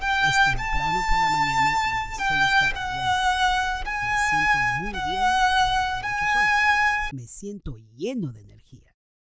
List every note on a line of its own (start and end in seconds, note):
0.00 0.55 G5
0.57 2.18 A5
2.18 2.72 G5
2.75 3.84 F#5
3.84 4.93 G#5
4.93 6.02 F#5
6.02 7.11 G#5